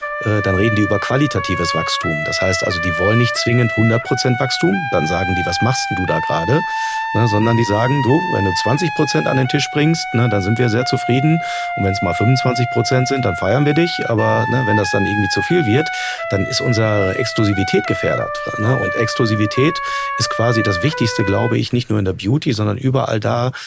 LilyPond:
\new Staff \with { instrumentName = "trumpet" } { \time 4/4 \tempo 4 = 89 d''2 cis''4 e''4 | d''4 e''4 fis''4 g''4~ | g''4 a''2 ais''4 | a''4 gis''4 fis''2 |
f''1 | fis''4 a''4 gis''4 fis''4 | e''2 fis''8 e''8 d''4~ | d''4 cis''4 d''4 b'4 | }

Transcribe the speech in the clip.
dann reden die über qualitatives Wachstum. Das heißt also, die wollen nicht zwingend 100% Wachstum, dann sagen die, was machst denn du da gerade? Ne, sondern die sagen, du, wenn du 20% an den Tisch bringst, ne, dann sind wir sehr zufrieden. Und wenn es mal 25% sind, dann feiern wir dich. Aber ne, wenn das dann irgendwie zu viel wird, dann ist unsere Exklusivität gefährdet. Ne? Und Exklusivität ist quasi das Wichtigste, glaube ich, nicht nur in der Beauty, sondern überall da,